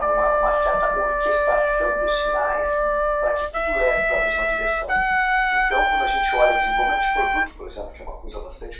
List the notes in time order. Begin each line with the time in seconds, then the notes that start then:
0.00 D5
3.53 E5
4.88 F#5
5.70 G5